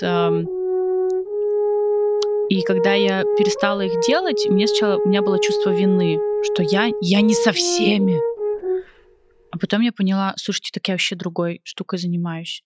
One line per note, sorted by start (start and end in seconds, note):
0.00 0.42 G#4
0.44 1.25 F#4
1.25 2.50 G#4
2.54 3.15 A#4
3.15 3.55 G#4
3.55 3.76 C#5
3.78 4.19 A#4
4.19 7.13 G#4
7.14 7.54 A#4
7.54 7.95 F4
7.97 8.36 A#4
8.36 8.57 G#4
8.62 8.83 F#4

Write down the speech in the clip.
Э, и когда я перестала их делать, мне сначала у меня было чувство вины, что я, я не со всеми. А потом я поняла, слушайте, так я вообще другой штукой занимаюсь.